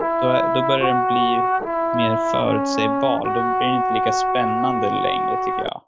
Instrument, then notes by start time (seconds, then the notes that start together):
trombone
0.00 E4
0.80 F#4
1.63 E4
2.44 C#4
3.24 F#4